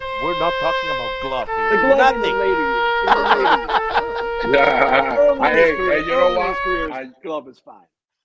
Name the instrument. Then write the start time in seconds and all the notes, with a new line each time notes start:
oboe
0.00 C5
1.47 A4
1.97 A#4
3.68 A4
3.92 A#4
5.43 B4
5.67 C#5
5.93 D#5
6.39 C#5